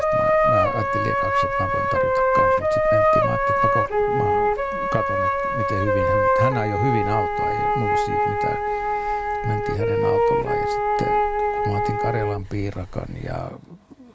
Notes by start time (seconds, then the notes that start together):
0.00 D#5
0.64 C#5
1.94 C5
2.60 D#5
3.22 C#5
3.90 G#4
4.56 C#5
5.86 C5
6.51 G#4
9.78 A#4
10.45 G#4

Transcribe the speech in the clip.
Sitten mä, mä ajattelin ekaksi, että mä voin tarjota kanssa, mutta sitten mentiin, mä ajattelin, että mä, mä katon, että miten hyvin hän, hän ajoi hyvin autoa, ei mulla siitä mitään. Mentiin hänen autollaan ja sitten kun mä otin Karjalan piirakan ja